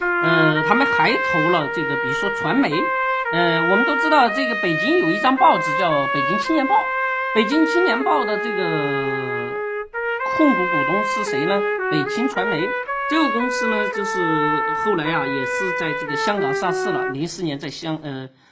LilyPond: \new Staff \with { instrumentName = "trumpet" } { \time 4/4 \tempo 4 = 112 f'4 ais'4 c''4 ais'4~ | ais'4 c''4 ais'2 | dis''2 c''4 cis''4 | c''2 ais'4 gis'4~ |
gis'2~ gis'8 ais'8 c''4~ | c''4 gis'4 fis'8 gis'8 ais'8 b'8 | cis''4 b'4 a'2 | b'2 a'8 g'8 fis'4 | }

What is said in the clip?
呃，他们还投了这个，比如说传媒。呃，我们都知道这个北京有一张报纸叫《北京青年报》，北京青年报的这个控股股东是谁呢？北青传媒这个公司呢，就是后来啊，也是在这个香港上市了，零四年在香呃